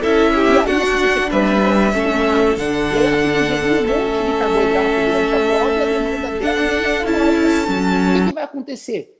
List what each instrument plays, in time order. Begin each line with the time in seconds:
0.00 cello C#4, viola E4, violin A4 E5
0.34 violin G4
0.64 cello D4, viola D4, violin F#4 F#5
1.30 cello G3, violin B4 E5
1.92 cello A3, viola C#4, violin A4
2.56 cello D3, viola D4, violin F#5
3.86 cello A3, viola C#4, violin E5
6.41 cello D4, viola D4, violin F#5
7.04 cello C#4, viola E4, violin A5
7.66 cello F#3, viola C#4